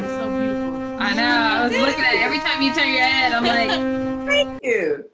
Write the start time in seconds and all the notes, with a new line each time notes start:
0.00 C4
1.12 D4
1.70 D#4
3.45 C4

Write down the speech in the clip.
It's so beautiful. I know. I was looking at it. every time you turn your head. I'm like, Thank you.